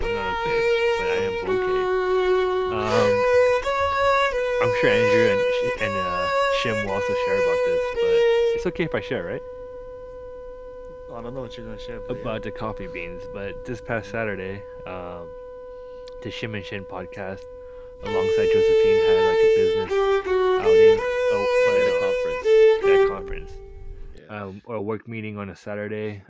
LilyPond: \new Staff \with { instrumentName = "violin" } { \time 4/4 \tempo 4 = 83 ais'2 fis'2 | b'4 cis''4 b'2 | cis''4. b'4. ais'4 | b'1~ |
b'1~ | b'1~ | b'4 a'2~ a'8 g'8 | fis'8 a'8 b'2 a'8 g'8 | }